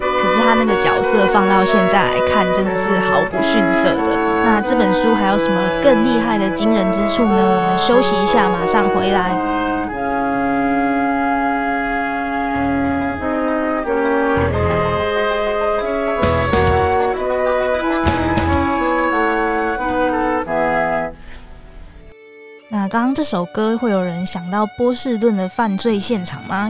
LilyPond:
<<
  \new Staff \with { instrumentName = "flute" } { \time 4/4 \tempo 4 = 91 d''4 fis''4. e''8 dis''4 | cis''4 e''4 fis''2 | gis''2 e''4 fis''4 | gis''4 fis''2 f''4~ |
f''1 | dis''4 cis''4 dis''2 | e''4 fis''4 dis''4 gis''4~ | gis''4 fis''2 e''4 | }
  \new Staff \with { instrumentName = "oboe" } { \time 4/4 b'4 cis''8 b'8 cis''4 b'4 | a'4 gis'4 cis''4 b'4~ | b'2 cis''2~ | cis''2 c''4 gis'4~ |
gis'1~ | gis'4 g'4 c''2 | cis''2 b'2 | cis''2 b'8 a'8 gis'4 | }
  \new Staff \with { instrumentName = "clarinet" } { \time 4/4 fis'1~ | fis'4 e'2 dis'4 | e'2. a'4 | gis'4 fis'4 dis'4 cis'4~ |
cis'1 | dis'4 cis'4 gis'2~ | gis'4 fis'2 e'4~ | e'2 dis'4 b4 | }
  \new Staff \with { instrumentName = "bassoon" } { \time 4/4 b4 ais2 b4 | fis4 cis'4 a4 b4 | e2 a8 gis8 a8 gis8 | fis8 e8 dis4 gis4 cis4~ |
cis2. cis'4 | c'4 ais4 gis2 | cis'8 b8 ais4 b4 e'8 dis'8 | cis'8 b8 a4 b4 e4 | }
>>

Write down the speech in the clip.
可是他那个角色放到现在来看，真的是毫不逊色的。那这本书还有什么更厉害的惊人之处呢？我们休息一下，马上回来。刚刚这首歌会有人想到波士顿的犯罪现场吗？